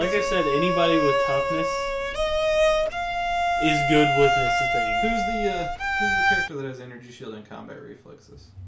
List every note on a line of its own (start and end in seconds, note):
0.01 2.14 C#5
2.14 2.86 D#5
2.91 5.78 F5
5.78 6.48 G5